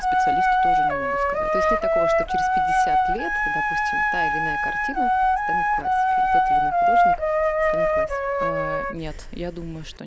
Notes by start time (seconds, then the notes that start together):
0.00 F#5
0.89 C#5
1.34 D#5
1.80 E5
2.27 F#5
3.17 G#5
4.93 F#5
5.35 G#5
5.82 F#5
6.71 F5
7.18 D#5
8.08 C#5